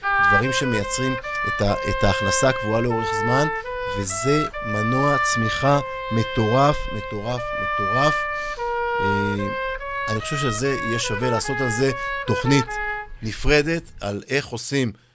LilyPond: \new Staff \with { instrumentName = "oboe" } { \time 4/4 \tempo 4 = 147 g'4 c''8 b'8 c''4 d''4 | c''2. a'4~ | a'4 b'4 e''4 d''4~ | d''2 c''2~ |
c''2 d''2~ | d''4 ais'2 c''4 | cis''4 dis''4 cis''4 b'8 a'8 | gis'4 cis''4 b'8 a'8 gis'4 | }